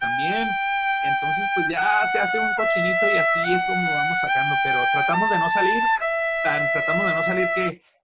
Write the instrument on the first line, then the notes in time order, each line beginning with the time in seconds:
trumpet
0.00 G5
1.75 F#5
2.58 E5
3.44 F#5
4.28 G5
5.13 A5
6.00 E5